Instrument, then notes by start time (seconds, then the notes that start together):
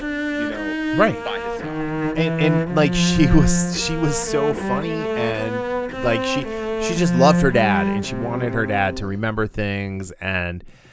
cello
0.00 D4
0.55 D#4
1.06 A#3
1.62 D#3
2.16 E3
2.67 F3
3.77 A#3
4.26 A3
4.59 G3
4.81 A3
5.35 B3
5.92 C4
6.43 A3
6.96 F3
7.51 G3
8.02 C3